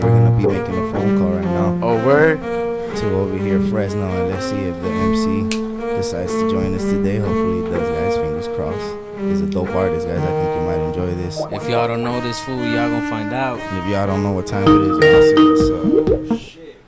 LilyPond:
\new Staff \with { instrumentName = "double bass" } { \time 4/4 \tempo 4 = 124 ais,4 ais8 a8 g4 f4 | c'4 ais4 gis4 g4 | gis8 ais8 c'4 a2 | ais4 a4 g4 a4 |
ais2 gis4 g4 | ais4 dis2. | ais4 dis'4 d'2 | dis'4 gis4 ais4 dis4 | }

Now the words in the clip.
we're gonna be making a phone call right now Oh word. to over here Fresno, and let's see if the MC decides to join us today. Hopefully, it does, guys. Fingers crossed. Is a dope artist, guys. I think you might enjoy this. If y'all don't know this fool, y'all gonna find out. If y'all don't know what time it is, y'all see what's up. Shit,